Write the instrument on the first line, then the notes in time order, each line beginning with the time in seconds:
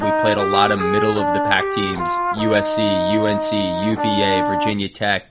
trombone
0.00 D#4
0.38 G4
0.79 G#4
1.17 D4
1.58 G4
1.98 F4
2.37 D#4
3.96 D4